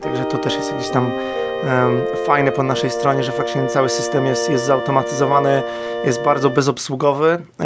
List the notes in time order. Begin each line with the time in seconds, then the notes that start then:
0.00 D#4 G4 A#4 D#5
0.43 D4
0.89 C4 C5
1.32 A#3
1.76 A3 F4
2.62 A#3 A#4 D5